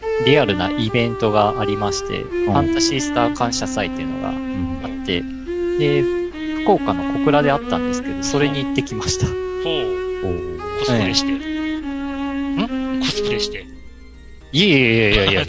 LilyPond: \new Staff \with { instrumentName = "viola" } { \time 4/4 \tempo 4 = 142 a'4 d'4 g'2~ | g'4. f'8 e'4 d'4 | c'1~ | c'4 f'2 dis'4 |
cis'4. b16 ais16 b4 cis'4~ | cis'4 fis'2.~ | fis'4 gis'4 cis'4 dis'4 | cis'2 c'4 gis4 | }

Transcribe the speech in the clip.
リアルなイベントがありまして、うんファンタシースター感謝祭っていうのがうんあって、で、福岡の小倉であったんですけど、それに行ってきました。4、おーコスプレして。ええん？コスプレして。いえいえいやいやいや、 違う。